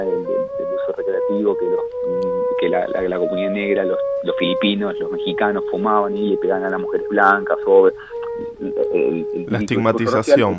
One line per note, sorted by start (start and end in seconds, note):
0.00 0.24 A#4
0.24 0.47 C5
0.47 0.94 C#5
0.97 1.44 B4
1.44 1.90 A#4
1.90 2.83 B4
2.83 3.07 C#5
3.10 3.58 D#5
3.59 4.24 C#5
4.24 4.72 C5
4.76 8.09 G#4
8.09 8.56 A#4
8.56 9.51 G#4